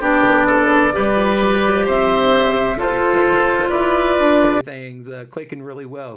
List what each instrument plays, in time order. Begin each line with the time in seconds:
0.00 bassoon B3, clarinet D4, oboe G4, flute D5
0.47 oboe A4
0.92 bassoon G3, clarinet G4, oboe B4
1.85 bassoon C4, oboe C5, flute E5
2.77 bassoon F4, clarinet F4, oboe A4, flute C5
3.69 bassoon E4, oboe B4, flute D5
4.19 bassoon D4